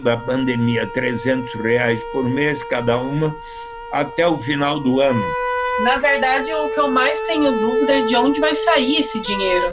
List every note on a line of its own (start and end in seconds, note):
0.00 5.07 A#4
5.07 5.99 B4
6.03 9.24 A4
9.24 9.70 B4